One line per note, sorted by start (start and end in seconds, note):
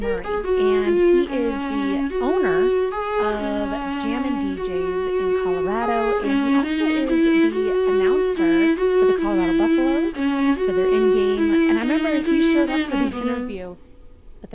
0.01 0.22 A#4
0.24 0.44 G#4
0.44 0.84 F#4
0.84 1.26 F4
1.27 2.10 C#4
2.10 2.91 F#4
2.91 3.34 G#4
3.39 4.55 C#4
4.57 5.81 F#4
5.81 6.23 G#4
6.23 6.63 C#4
6.63 7.05 D#4
7.09 7.51 E4
7.51 8.35 F#4
8.36 8.77 E4
8.77 9.17 F#4
9.17 10.12 E4
10.15 10.56 C#4
10.56 11.37 F#4
11.37 11.79 E4
11.82 12.24 D#4
12.25 12.67 E4
12.67 12.88 D#4
12.88 13.09 C#4
13.12 13.54 B3